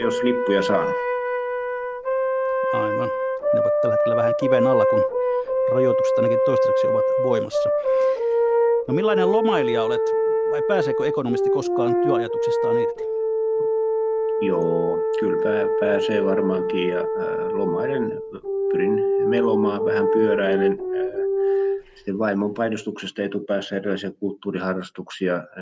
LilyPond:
\new Staff \with { instrumentName = "horn" } { \time 4/4 \tempo 4 = 88 b'2. c''4~ | c''4 d''4. c''4 b'8 | c''2. d''8 c''8 | ais'4 a'2.~ |
a'8 g'8 f'4 ais'4 a'4~ | a'1~ | a'2. g'4~ | g'4 a'4 g'8 fis'8 g'4 | }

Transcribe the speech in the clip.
Jos lippuja saan. Aivan. Ne ovat tällä hetkellä vähän kiven alla, kun rajoitukset ainakin toistaiseksi ovat voimassa. No millainen lomailija olet, vai pääseekö ekonomisti koskaan työajatuksistaan irti? Joo, kyllä pääsee varmaankin ja lomailen, pyrin melomaan, vähän pyöräilen. Sitten vaimon painostuksesta etupäässä erilaisia kulttuuriharrastuksia